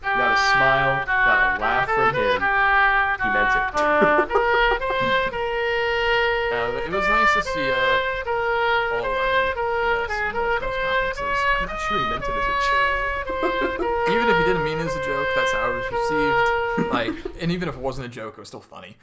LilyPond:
\new Staff \with { instrumentName = "oboe" } { \time 4/4 \tempo 4 = 113 g'2 fis'4 g'8 a'8 | b'8 g'4. fis'4 d'4 | ais'4 c''4 ais'2~ | ais'4 d''4 c''4. ais'8~ |
ais'4 c''4 ais'4 gis'8 ais'8 | c''4 cis''4 dis''4 cis''4~ | cis''4 c''4 ais'2 | c''2 ais'2 | }